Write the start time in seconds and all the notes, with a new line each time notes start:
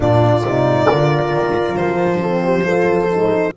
0.00 A#2 D4 F4 D5
0.44 C3 D#4
0.87 D3 F4 A#4
1.33 D#3
1.76 F3 C5
2.21 C4 A4
2.44 G4
2.63 F4 A4
3.10 D#4